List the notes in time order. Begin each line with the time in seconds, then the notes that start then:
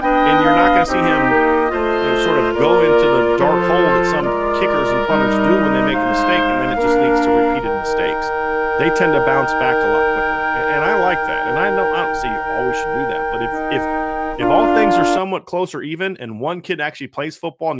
0.00 B3 D4 D#5 G5
0.43 F5
0.84 C4 D#4 G4 D#5
1.29 A#3
1.67 A3 F4 C5
2.53 A#3 A#4 D5
3.38 F3 A4 C5
4.21 G#3 A#4 D5
5.07 G3 D#4 D#5
5.92 G#3 C5 F5
6.75 A#3 D4 A#4
7.60 D#3 D#4 G5
13.51 D#4
14.38 D4 F4 F5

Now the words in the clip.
And you're not going to see him you know, sort of go into the dark hole that some kickers and punters do when they make a mistake, and then it just leads to repeated mistakes. They tend to bounce back a lot quicker, and, and I like that. And I know I don't say you always should do that, but if if if all things are somewhat close or even, and one kid actually plays football and